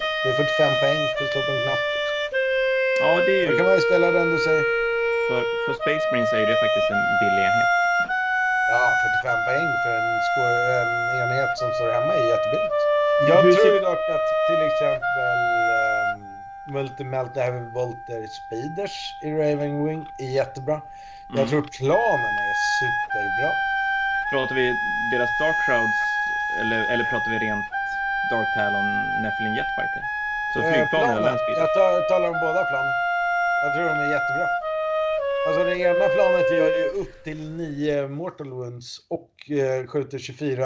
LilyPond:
\new Staff \with { instrumentName = "clarinet" } { \time 4/4 \tempo 4 = 52 dis''4 d''4 c''4 ais'4~ | ais'4 dis''4 f''4 fis''4 | f''2 dis''4 d''4 | dis''4 f''4 g''2~ |
g''2. gis''4 | g''4 gis''2. | g''2 gis''4 dis''4 | f''2 dis''8 cis''8 c''4 | }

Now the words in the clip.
Det är 45 poäng för att stå på en knapp. Liksom. Ja, det är Då ju... kan man ju spela den du säger. För, för Space Marines är ju det faktiskt en billig enhet. Ja, 45 poäng för en, score, en enhet som står hemma är jättebilligt. Jag Hur tror ser- dock att till exempel um, Multimelta Heavy Bolter Speeders i Raven Wing är jättebra. Mm. Jag tror planen är superbra. Pratar vi deras Dark Shrouds eller, eller pratar vi rent Dark Talon Nephilim Jetfighter? Så flygplan eller landspeeders? Jag tar, talar om båda planen. Jag tror de är jättebra. Alltså det ena planet gör ju upp till 9 Mortal Wounds och eh, skjuter 24